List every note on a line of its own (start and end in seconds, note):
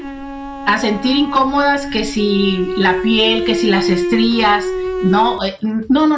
0.00 2.14 C#4
2.16 3.21 F#4
3.21 4.28 F4
4.32 5.38 F#4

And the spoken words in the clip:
a sentir incómodas, que si la piel, que si las estrías, no, eh, no, no,